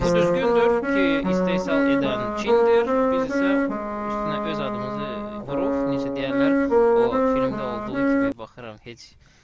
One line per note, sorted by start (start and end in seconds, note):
0.00 0.40 F3
0.40 0.81 A#3
0.81 1.22 C#4
1.23 1.64 F#3
1.64 2.02 C#4
2.02 2.43 G#3
2.46 2.85 A#3
2.85 3.27 C4
3.28 3.68 C#4
3.68 5.43 G#3
5.46 6.27 C#3
6.27 6.68 C#4
6.69 7.09 A#3
7.09 7.50 C4
7.50 7.91 G#3
7.91 8.32 C#4